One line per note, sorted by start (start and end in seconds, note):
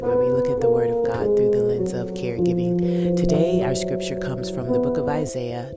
0.02 0.59 B3
0.59 1.18 A#3
1.19 1.77 G#3
1.77 2.36 F#3
2.38 3.54 F3
3.54 4.67 F#3
4.67 5.26 B3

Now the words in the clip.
where we look at the Word of God through the lens of caregiving. Today, our scripture comes from the book of Isaiah,